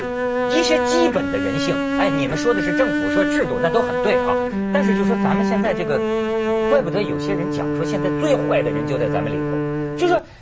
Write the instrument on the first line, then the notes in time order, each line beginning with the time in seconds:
cello
0.00 B3
1.14 C#4
2.32 D4
3.42 B3
4.50 G3
5.67 A3
6.79 D3